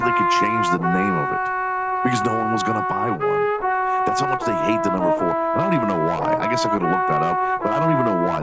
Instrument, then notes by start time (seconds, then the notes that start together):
trombone
0.00 F4
0.82 F#4
3.19 G#4
3.61 F#4
4.40 E4
4.99 D#4
5.18 E4
6.22 D#4
6.39 E4
6.81 F#4
7.60 E4